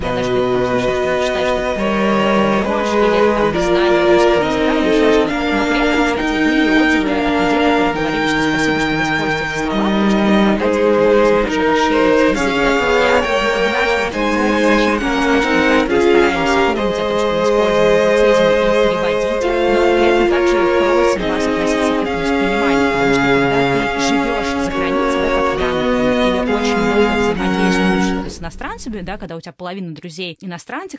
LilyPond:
<<
  \new Staff \with { instrumentName = "violin" } { \time 4/4 \tempo 4 = 68 dis''1 | d''4 dis''4 f''4 g''4 | f''4 g''2 dis''4 | c''4 ais'4 f''4 g''4 |
gis''4 fis''4 f''4 dis''4~ | dis''2 f''4 cis''4 | dis''4 f''2. | cis''4 dis''4 f''4 fis''4 | }
  \new Staff \with { instrumentName = "violin" } { \time 4/4 b'2 cis''4 b'4 | ais'4. a'8 ais'2~ | ais'1 | gis'4 ais'8 c''8 cis''2 |
c''4 ais'4 gis'8 ais'8 c''4~ | c''2. ais'4 | gis'1 | fis'2 gis'4 ais'4 | }
  \new Staff \with { instrumentName = "viola" } { \time 4/4 fis'2 ais'4 gis'4 | f'4 dis'4 d'4 dis'4 | d'4 dis'2.~ | dis'2 gis'4 ais'4 |
dis'4 cis'8 dis'8 f'8 g'8 gis'4~ | gis'2 f'2 | dis'4 cis'2.~ | cis'4 b2 cis'4 | }
  \new Staff \with { instrumentName = "cello" } { \time 4/4 b,4 b4 g4 gis4 | ais4 c'4 ais4 dis'4 | ais4 dis2 g4 | gis4 dis'4 cis'8 b8 ais4 |
gis4 ais8 c'8 cis'4 gis4~ | gis2 a4 ais4 | c'4 cis'4 cis4 cis'4 | ais4 b4 gis4 fis4 | }
>>